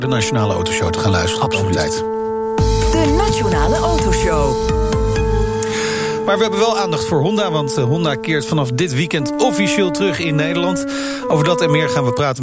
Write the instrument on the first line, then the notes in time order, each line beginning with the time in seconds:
bassoon
0.00 A3
9.16 D4
10.18 C#4
11.19 B3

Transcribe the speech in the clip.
de Nationale Autoshow te gaan luisteren. Absoluut. Tijd. De Nationale Autoshow. Maar we hebben wel aandacht voor Honda, want Honda keert vanaf dit weekend officieel terug in Nederland. Over dat en meer gaan we praten